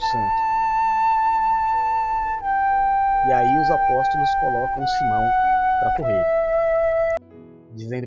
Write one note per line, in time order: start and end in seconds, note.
0.00 2.40 A5
2.40 4.78 G5
4.78 5.98 F#5
6.01 7.17 E5